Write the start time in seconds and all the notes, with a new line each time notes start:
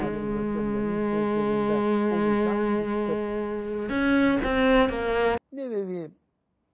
0.00 G#3
3.89 C#4
4.43 C4
4.89 A#3